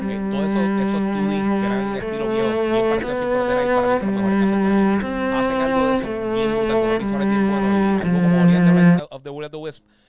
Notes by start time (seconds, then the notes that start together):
0.00 G3
2.00 A3
3.02 B3
4.00 G3
5.01 C4
6.03 A3
7.00 G3
8.03 F3